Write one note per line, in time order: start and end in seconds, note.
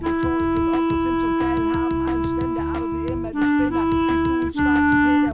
0.01 3.33 E4
3.33 3.70 D4
3.70 4.50 E4
4.54 5.32 D4